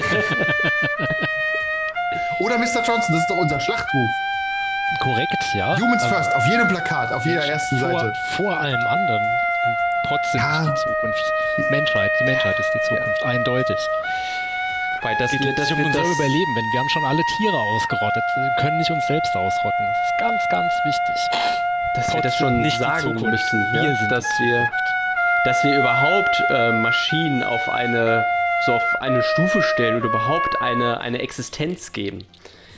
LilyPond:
\new Staff \with { instrumentName = "trumpet" } { \time 4/4 \tempo 4 = 62 d''4 dis''4 f''2 | g''2 f''4 fis''4~ | fis''4 f''2 dis''4~ | dis''2~ dis''8 fis''4 gis''8~ |
gis''8 ais''2 f''4.~ | f''1 | fis''4 gis''8 fis''8 f''2 | fis''4 f''4 dis''4 cis''4 | }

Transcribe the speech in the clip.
Oder Mr. Johnson, das ist doch unser Schlachtruf. Korrekt, ja. Humans Also, first, auf jedem Plakat, auf jeder ersten vor, Seite. Vor allem anderen. Sind Ja. nicht die Zukunft. Menschheit, die Menschheit ist die Zukunft, eindeutig. Weil das, geht das um unser das, Überleben. Wenn wir haben schon alle Tiere ausgerottet, wir können nicht uns selbst ausrotten. Das ist ganz, ganz wichtig. dass wir Pots das schon nicht sagen Zukunft. müssen, Wir ja, sind dass wir dass wir überhaupt äh, Maschinen auf eine so auf eine Stufe stellen oder überhaupt eine, eine Existenz geben.